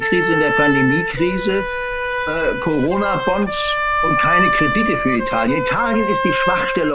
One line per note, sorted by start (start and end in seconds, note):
0.00 1.13 A4
1.17 2.89 B4
2.89 3.46 C5
3.46 5.19 D5
5.19 5.47 C5
5.47 5.75 B4
5.77 6.92 C5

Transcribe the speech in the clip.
Krise, in der Pandemiekrise, äh, Corona-Bonds und keine Kredite für Italien. Italien ist die Schwachstelle